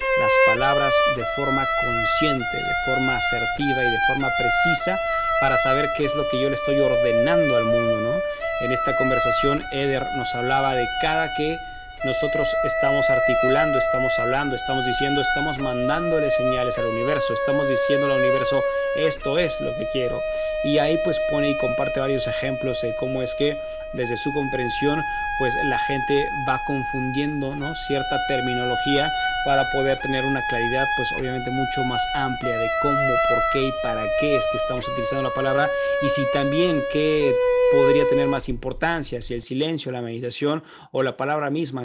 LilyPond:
\new Staff \with { instrumentName = "violin" } { \time 4/4 \tempo 4 = 50 c''8 d''8 e''4 f''4 g''8 f''8 | e''4 d''2 e''4 | fis''2 e''2 | fis''4 dis''4 cis''2 |
dis''1 | gis''2. fis''4~ | fis''4 gis''4 fis''4 e''4 | dis''4 cis''2 b'4 | }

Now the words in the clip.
las palabras de forma consciente, de forma asertiva y de forma precisa para saber qué es lo que yo le estoy ordenando al mundo, ¿no? En esta conversación, Eder nos hablaba de cada que nosotros estamos articulando, estamos hablando, estamos diciendo, estamos mandándole señales al universo, estamos diciendo al universo, esto es lo que quiero. Y ahí pues pone y comparte varios ejemplos de cómo es que desde su comprensión, pues la gente va confundiendo, ¿no? Cierta terminología para poder tener una claridad, pues obviamente mucho más amplia de cómo, por qué y para qué es que estamos utilizando la palabra y si también qué podría tener más importancia, si el silencio, la meditación o la palabra misma.